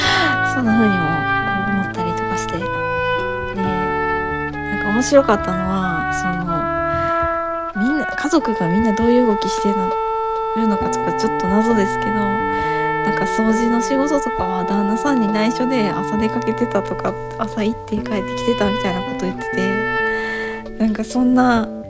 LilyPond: \new Staff \with { instrumentName = "oboe" } { \time 4/4 \tempo 4 = 93 fis'4 g'2 a'4 | b'4. a'4. gis'4 | e'4 fis'4 e'2 | fis'4 a'2.~ |
a'1~ | a'1~ | a'1 | b'2 a'2 | }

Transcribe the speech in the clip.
そんな風にもこう思ったりとかして。でなんか面白かったのはそのみんな家族がみんなどういう動きしてるのかとかちょっと謎ですけどなんか掃除の仕事とかは旦那さんに内緒で朝出かけてたとか朝行って帰ってきてたみたいなこと言っててなんかそんな